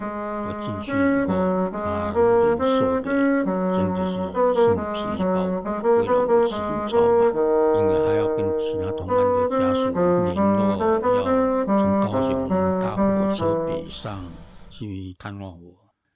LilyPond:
\new Staff \with { instrumentName = "bassoon" } { \time 4/4 \tempo 4 = 139 gis2 cis'4 fis4 | gis4 ais4 c'4 cis'4 | fis2 b8 ais8 gis4 | fis4 gis8 ais8 b8 ais8 gis4 |
ais4 dis2.~ | dis4 b4 c'4 f4 | g4 a8 b8 c'4 g4 | c4 fis4 g4 e4 | }